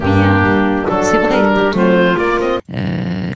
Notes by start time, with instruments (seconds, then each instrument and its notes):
0.00 double bass G2, horn A#3, clarinet D4, oboe G4
0.42 double bass G3
0.87 double bass F#3, horn D4, clarinet A4, oboe A4
1.30 double bass G3, oboe A#4
1.53 clarinet G4
1.71 double bass A3, horn C4, clarinet F4, oboe C5
2.16 horn A#3, double bass A#3, oboe D5
2.39 horn C4, oboe D#5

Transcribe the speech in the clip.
bien, c'est vrai, quand on, euh,